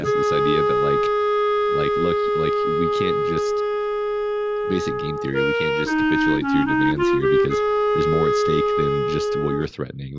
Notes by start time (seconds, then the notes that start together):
0.02 G#4
5.33 A#4
5.85 D#4
6.40 C#4
6.65 D#4
6.96 F4
7.20 G4
7.48 G#4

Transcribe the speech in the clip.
this this idea that like like look like we can't just basic game theory. We can't just capitulate to your demands here because there's more at stake than just what you're threatening.